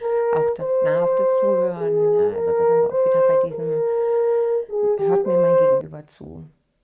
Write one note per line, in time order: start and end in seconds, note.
0.00 0.58 A#4
0.59 1.75 C5
1.76 2.32 G#4
2.32 2.90 A#4
2.90 3.48 C5
3.50 4.67 A#4
4.69 4.98 G#4
4.98 5.24 G4
5.24 5.81 C5